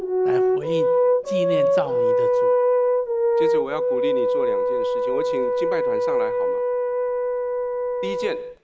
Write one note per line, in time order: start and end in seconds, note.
0.00 0.61 F#4
0.62 1.23 B4
1.23 1.84 C#5
1.85 3.06 B4
3.06 3.67 A#4
3.68 8.57 B4